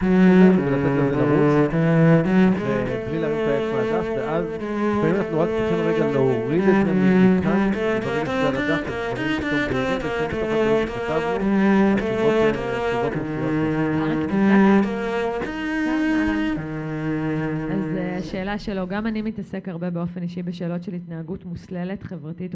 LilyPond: \new Staff \with { instrumentName = "cello" } { \time 4/4 \tempo 4 = 105 fis4 cis4 d4 e4 | fis8 gis8 a2. | gis4 a2~ a8 g8 | fis4 g8 a8 ais8 c'8 d'8 ais8 |
dis'8 d'8 c'8 ais8 a4 ais4 | g4 a4 ais4 dis4~ | dis4 g4 ais4 dis'4~ | dis'4 dis2. | }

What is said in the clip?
כזה, ולתת לזה לרוץ, ובלי להרים את העט מהדף, ואז לפעמים אנחנו רק צריכים רגע להוריד את זה מכאן, וברגע שזה על הדף אז דברים פתאום בהירים, ולפעמים בתוך הדברים שכתבנו, התשובות, אה, התשובות מופיעות גם. אריק נמצא כאן? כאן, אהלן. אז uh, השאלה שלו, גם אני מתעסק הרבה באופן אישי בשאלות של התנהגות מוסללת, חברתית